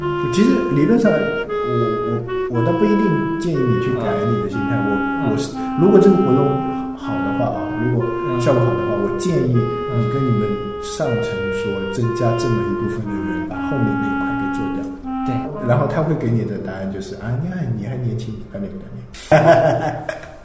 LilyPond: \new Staff \with { instrumentName = "clarinet" } { \time 4/4 \tempo 4 = 120 f'2 ais'4 gis'4~ | gis'8 fis'8 e'2 fis'4 | gis'4 cis'2 c'4~ | c'2 cis'4 dis'4 |
f'2. gis'4~ | gis'2 ais'2 | f'2 dis'4 cis'4~ | cis'2 c'4 gis4 | }